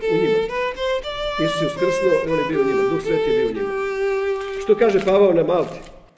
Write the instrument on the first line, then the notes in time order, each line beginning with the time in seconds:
violin
0.00 A4
0.48 B4
0.76 C5
1.03 D5
1.76 C5
2.27 B4
2.52 G4
3.03 A4
3.54 G4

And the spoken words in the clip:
U njima. Isus je uskrsnuo i on je bio u njima. Duh Sveti je bio u njima. Što kaže Pavao na Malti?